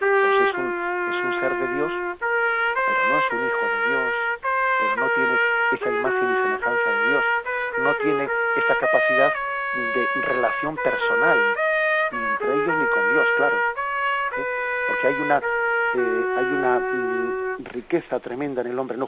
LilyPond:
\new Staff \with { instrumentName = "trumpet" } { \time 4/4 \tempo 4 = 109 g'4 f'2. | ais'4 c''4 ais'2 | c''4 ais'4. gis'8 fis'4 | ais'4. b'8 ais'8 gis'8 ais'4 |
dis''4 cis''2~ cis''8 b'8 | ais'4 dis''4 cis''8 gis'8 ais'4~ | ais'4 cis''4 b'2 | ais'4 fis'2. | }